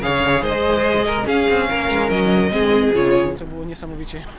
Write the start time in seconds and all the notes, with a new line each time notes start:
0.00 C#3 G#4 C#5 F5
0.42 G#3 C5 D#5
1.06 A#4
1.23 C#4 G#4 F5
1.49 C4
1.68 A#3 A#4
1.90 G#3
2.09 F#3 D#5
2.50 G#3 C4 G#4
2.93 C#3 F4 C#5